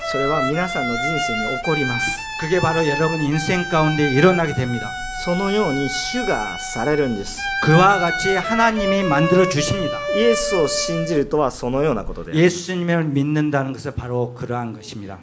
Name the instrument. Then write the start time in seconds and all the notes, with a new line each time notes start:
violin
0.00 E5
0.53 F5
1.63 G5
2.16 A5
3.31 G5
4.44 F#5
7.36 G5
7.88 F#5
8.43 E5
8.76 D5
9.00 C#5
9.56 D5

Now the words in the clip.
それは皆さんの人生に起こります 그게 바로 여러분 인생 가운데 일어나게 됩니다. そのように主がされるんです 그와 같이 하나님이 만들어 주십니다. イエスを信じるとはそのようなことで 예수님을 믿는다는 것은 바로 그러한 것입니다.